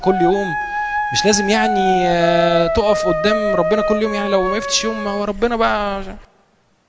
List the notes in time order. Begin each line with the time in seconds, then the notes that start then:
0.00 F#5
0.31 G#5
1.52 F#5
2.18 E5
2.78 D#5
4.01 C#5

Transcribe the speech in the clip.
كل يوم مش لازم يعني آه، تقف قدام ربنا كل يوم يعني لو ما وقفتش يوم ما هو ربنا بقى